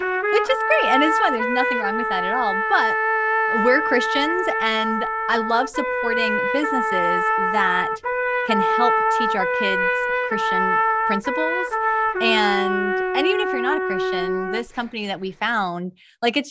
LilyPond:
\new Staff \with { instrumentName = "trumpet" } { \time 4/4 \tempo 4 = 131 fis'8 gis'8 a'2 b'4 | a'1~ | a'1~ | a'8 b'2 a'4.~ |
a'4. b'4 a'4.~ | a'8 b'2 a'4.~ | a'8 b'4 a'4 fis'4.~ | fis'1 | }